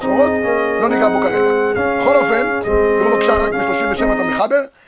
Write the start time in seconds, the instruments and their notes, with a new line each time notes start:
0.00 tuba C4, trombone D#4, horn G#4, trumpet D#5
0.42 tuba A#3, trombone C#4
0.87 tuba C4, trombone D#4, trumpet F#5
1.31 tuba G#3, trombone C4
1.74 tuba C#4, trombone C#4, trumpet F5
2.63 tuba G#3, trombone C4, trumpet D#5
3.51 trombone C#4, tuba C#4, trumpet F5
3.97 tuba C4, trombone D#4, trumpet D#5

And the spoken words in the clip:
צרורות, לא ניגע בו כרגע. בכל אופן, תראו בבקשה רק ב-37 את המחבר,